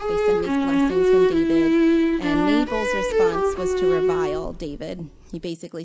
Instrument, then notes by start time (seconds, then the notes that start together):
viola
0.00 G#4
0.45 C#4
0.90 F#4
1.32 E4
2.22 D4
2.67 B4
3.11 A4
3.32 G4
3.56 F#4